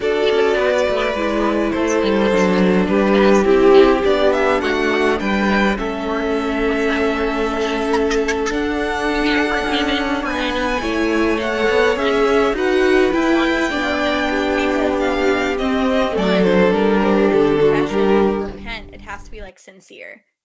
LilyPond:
<<
  \new Staff \with { instrumentName = "violin" } { \time 4/4 \tempo 4 = 104 d''2. c''4~ | c''4 b'4 g'4 d''8 e''8 | fis''4 g''4 e''2~ | e''2~ e''8. fis''4~ fis''16~ |
fis''4.~ fis''16 gis''2 fis''16~ | fis''8. e''4 fis''4 g''4~ g''16~ | g''2 f''4 dis''4 | d''8 c''8 ais'4 a'4 ais'4 | }
  \new Staff \with { instrumentName = "violin" } { \time 4/4 a'4 b'2 a'4~ | a'4 g'2. | fis'4 b'4 a'2~ | a'1~ |
a'4.~ a'16 b'4 cis''4~ cis''16~ | cis''4.~ cis''16 b'2 d''16~ | d''8. g'2.~ g'16 | a'4. g'4 fis'8 g'4 | }
  \new Staff \with { instrumentName = "viola" } { \time 4/4 fis'2 e'2 | d'2 e'4 d'4~ | d'2 cis'2~ | cis'2~ cis'8. d'4~ d'16~ |
d'2~ d'8. e'4 a'16~ | a'8. gis'4 fis'4 e'4 d'16~ | d'2. c'4 | a8 d'2.~ d'8 | }
  \new Staff \with { instrumentName = "cello" } { \time 4/4 d'8 cis'8 b8 a8 gis4 a8 g8 | fis4 g4 c'4 b4 | a4 g4 a2~ | a2~ a8. d'4~ d'16~ |
d'8. cis'4 b4 a4~ a16~ | a16 b8 cis'4 dis'4 e'4 b16~ | b2. c'4 | fis4 g4 d4 g4 | }
>>